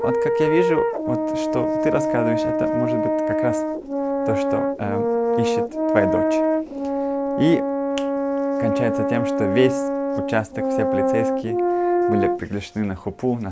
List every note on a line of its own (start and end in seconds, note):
0.00 0.95 A#4
0.95 3.81 D#4
3.81 4.77 C#4
4.81 5.68 A#3
5.68 6.64 D#4
6.69 10.50 C#4
10.50 11.45 C4
11.45 12.40 F4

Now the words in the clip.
вот как я вижу, вот что ты рассказываешь, это может быть как раз то, что э, ищет твоя дочь. И кончается тем, что весь участок, все полицейские были приглашены на хупу, на